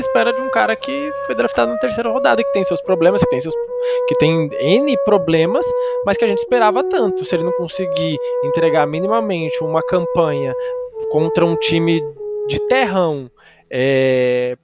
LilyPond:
\new Staff \with { instrumentName = "horn" } { \time 4/4 \tempo 4 = 148 c''2 cis''2 | dis''4 cis''2 b'4~ | b'8 ais'8 b'2 cis''4~ | cis''4 b'2 ais'4 |
fis'2 b'4 cis''4 | b'2 cis''4 b'4~ | b'2. a'4~ | a'2 gis'2 | }